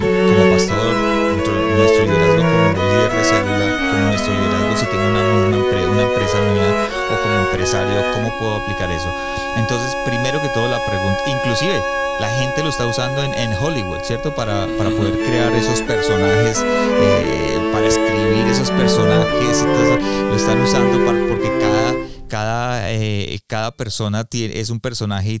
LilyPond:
<<
  \new Staff \with { instrumentName = "violin" } { \time 4/4 \tempo 4 = 87 cis''4 e''4 cis''4 b'8 cis''8 | dis''8 e''8 fis''4 e''2 | dis''4. e''8 fis''4 gis''4~ | gis''1~ |
gis''1~ | gis''2 a''4 fis''4 | e''8 d''8 cis''2 d''4~ | d''8 c''8 b'2 c''4 | }
  \new Staff \with { instrumentName = "violin" } { \time 4/4 a'4 b'4. a'8 gis'8 ais'8 | b'8 cis''8 dis''2 cis''4 | b'2 cis''4 dis''4 | cis''1~ |
cis''1~ | cis''2. a'4 | b'4 a'2. | fis'4 g'2. | }
  \new Staff \with { instrumentName = "viola" } { \time 4/4 fis'4 e'2. | fis'8 e'8 dis'8 cis'8 b4 fis'4~ | fis'4 gis'4 fis'2 | f'1~ |
f'1~ | f'4 e'2 d'4 | b4 e'2 a4 | d'4. e'8 f'4 e'4 | }
  \new Staff \with { instrumentName = "cello" } { \time 4/4 fis4 gis4 a4 e4 | b4. ais8 gis4 ais4 | b4 ais8 gis8 ais4 b4 | cis'1~ |
cis'1~ | cis'2 a4 d'4 | gis4 a4. g8 fis8 e8 | d4 g2 c4 | }
>>